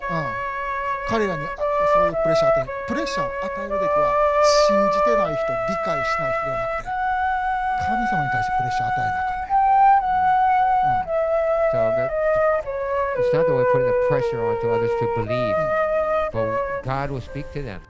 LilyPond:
\new Staff \with { instrumentName = "flute" } { \time 4/4 \tempo 4 = 114 cis''2. d''4 | e''4 cis''2 d''4~ | d''2 e''2~ | e''4 fis''2.~ |
fis''2 g''4 fis''4~ | fis''4 e''2 dis''4 | cis''4 b'2 ais'4~ | ais'4 dis''2 cis''4 | }